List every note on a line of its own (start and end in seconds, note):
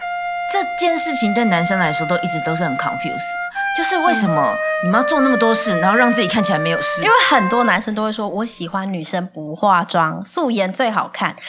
0.00 3.53 F5
3.54 4.24 G5
4.25 4.92 D#5
4.92 5.63 D5
5.63 6.33 D#5
6.37 7.07 D5
7.07 7.77 C5